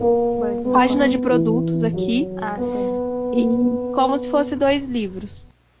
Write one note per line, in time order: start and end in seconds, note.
0.00 0.64 A#3
0.64 1.28 B3
1.28 1.93 E3
1.94 2.57 F#3
2.57 4.51 B3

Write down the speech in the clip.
de página de produtos aqui. Ah, sim. E como se fosse dois livros.